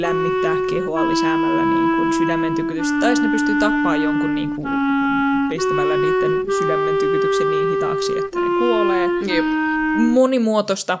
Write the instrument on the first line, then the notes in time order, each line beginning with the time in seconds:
clarinet
0.02 F#4
0.92 E4
2.76 D4
4.61 C#4
5.55 F#4
6.45 G4
8.32 F4
9.25 D#4